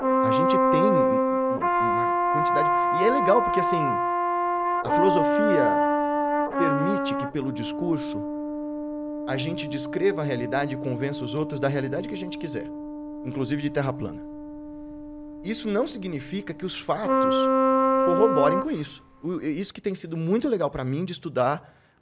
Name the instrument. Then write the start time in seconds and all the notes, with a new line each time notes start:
trombone
0.00 C4
1.60 F4
4.88 D4
6.51 C#4
7.32 D4
17.04 C4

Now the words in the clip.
a gente tem uma quantidade. E é legal porque, assim, a filosofia permite que, pelo discurso, a gente descreva a realidade e convença os outros da realidade que a gente quiser, inclusive de terra plana. Isso não significa que os fatos corroborem com isso isso que tem sido muito legal para mim de estudar